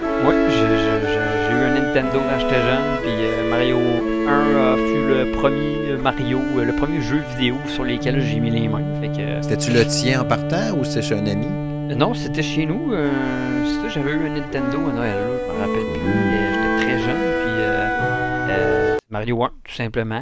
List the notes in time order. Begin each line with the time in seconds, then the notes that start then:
0.00 C#4 E4 A4 E5
0.99 D4 F#5
2.01 G#3 B3 B4 E5
3.01 E4 D5
3.99 A3 A4 C#5
6.00 D4 F#5
8.00 D3
13.01 D4
14.52 C#4
15.01 B3 B4
15.52 A3
16.02 G3 E4 G5
16.51 A3
17.01 B3 F#5
18.00 B2 D#4
18.53 A4